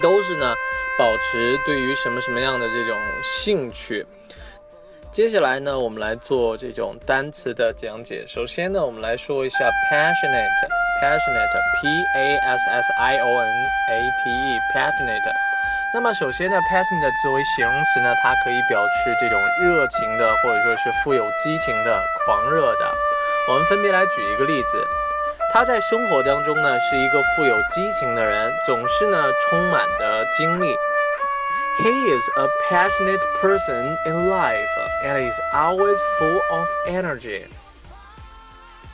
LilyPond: \new Staff \with { instrumentName = "trumpet" } { \time 4/4 \tempo 4 = 52 c''2. d''4~ | d''1~ | d''16 g''4 f''4 g''4.~ g''16~ | g''2~ g''16 a''4 g''8.~ |
g''16 f''4 e''8 f''16 g''16 e''4 d''8.~ | d''2 e''4 f''4 | e''4 d''4 e''8 d''8 cis''4 | d''4 e''2 d''4 | }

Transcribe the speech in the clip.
都是呢保持对于什么什么样的这种兴趣。接下来呢，我们来做这种单词的讲解。首先呢，我们来说一下 passionate，passionate，p a s s i o n a t e，passionate。那么首先呢，passionate 作为形容词呢，它可以表示这种热情的，或者说是富有激情的、狂热的。我们分别来举一个例子。他在生活当中呢，是一个富有激情的人，总是呢充满着精力。He is a passionate person in life and is always full of energy.